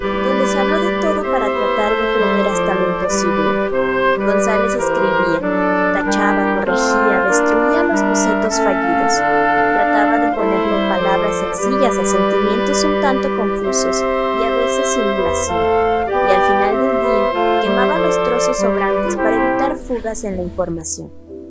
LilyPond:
<<
  \new Staff \with { instrumentName = "flute" } { \time 4/4 \tempo 4 = 97 d''2 e''2 | d''2 c''8. d''4 c''16~ | c''8. d''4 ais'4 c''4 d''16~ | d''8. e''4. f''4.~ f''16~ |
f''8. e''4 d''2~ d''16~ | d''2 e''2~ | e''4 f''4 g''4 e''4 | f''8 e''8 d''2 c''4 | }
  \new Staff \with { instrumentName = "oboe" } { \time 4/4 b'2 c''2~ | c''4 b'4 c''8. b'4 ais'16~ | ais'8. a'4 g'4 f'4~ f'16~ | f'8. ais'4 a'2~ a'16~ |
a'8. c''2 b'4~ b'16~ | b'2 c''2~ | c''2 d''4 c''4~ | c''2~ c''8 b'8 g'4 | }
  \new Staff \with { instrumentName = "clarinet" } { \time 4/4 g'2. a'4~ | a'4 g'2.~ | g'8. d'2 c'4 d'16~ | d'4.~ d'16 cis'4 d'4~ d'16~ |
d'8. e'4 a'4 g'4~ g'16~ | g'1~ | g'4 a'4 g'2 | f'8 g'8 a'4 g'8. f'16 e'4 | }
  \new Staff \with { instrumentName = "bassoon" } { \time 4/4 g2 c'8 b8 a8 g8 | f4 g4 c8. g4 e16~ | e8. fis4 g4 a4 ais16~ | ais8. g4 a4 d4 d'16~ |
d'8. a8 g8 f4 g4~ g16~ | g2 c'2~ | c'8 b8 a4 b4 c'8 b8 | a8 g8 f4 g4 c4 | }
>>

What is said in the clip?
donde se habló de todo para tratar de prever hasta lo imposible. González escribía, tachaba, corregía, destruía los bocetos fallidos. Trataba de ponerle palabras sencillas a sentimientos un tanto confusos y a veces sin hilación. Y al final del día, quemaba los trozos sobrantes para evitar fugas en la información.